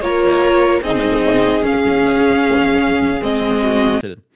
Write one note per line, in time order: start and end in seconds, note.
0.00 0.80 A#3
0.00 0.82 F4
0.00 0.82 A#4
0.00 0.80 C#5
0.81 1.61 C4
0.81 1.63 D#4
0.81 3.61 G#4
0.81 1.63 D#5
1.61 3.21 C#4
1.61 3.23 F5
3.21 4.01 G#3
3.21 4.01 C4
3.21 4.01 D#5
3.61 4.01 F#4